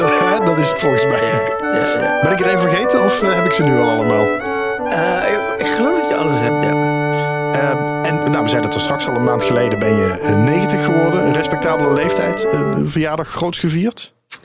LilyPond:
<<
  \new Staff \with { instrumentName = "trumpet" } { \time 4/4 \tempo 4 = 150 d''4 e''2. | fis''4 g''4 fis''8 cis''8 d''4 | e''4 fis''4 e''4 fis''4 | g''2 fis''2~ |
fis''1~ | fis''2.~ fis''8 e''8~ | e''4. fis''2~ fis''8~ | fis''2 e''2 | }
  \new Staff \with { instrumentName = "horn" } { \time 4/4 a'4. b'8 cis''2 | d''2 cis''4 b'4 | a'2 gis'4 a'4 | b'4 a'2.~ |
a'1~ | a'2~ a'8 b'4.~ | b'8 a'2.~ a'8~ | a'4 b'2 a'8 g'8 | }
  \new Staff \with { instrumentName = "trombone" } { \time 4/4 fis'4 e'4 a'2~ | a'4 d'8 e'8 fis'2 | e'4 d'4 b4 cis'4 | d'4 e'4 d'2~ |
d'1~ | d'1~ | d'8 cis'4 d'2~ d'8~ | d'2. cis'4 | }
  \new Staff \with { instrumentName = "tuba" } { \time 4/4 d'4 cis'4 a2 | d'4 b4 ais4 b4 | cis'4 d'2 cis'4 | b4 cis'4 d'2 |
d1~ | d8 d'4. cis'8 b8 a8 g8~ | g8 a4 d2~ d8 | d'8 cis'8 b8 a8 g4 a4 | }
>>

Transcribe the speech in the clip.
Dat is het volgens mij. Ja, ja, ja. Ben ik er een vergeten of eh, heb ik ze nu al allemaal? Eh, ik, ik geloof dat je alles hebt, ja. Ehm, en nou, we zeiden het er straks al een maand geleden ben je eh, 90 geworden. Een respectabele leeftijd. Eh, Een verjaardag groots gevierd.